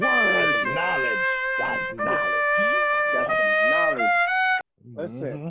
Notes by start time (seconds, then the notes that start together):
0.01 D5
0.64 C5
1.98 D5
3.28 D#5
3.97 F5
4.27 F#5